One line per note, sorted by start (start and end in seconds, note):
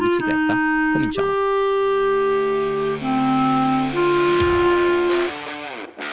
0.00 0.20 F4
0.20 1.12 D#4
1.14 2.98 G4
3.00 3.92 C4
3.92 5.30 F4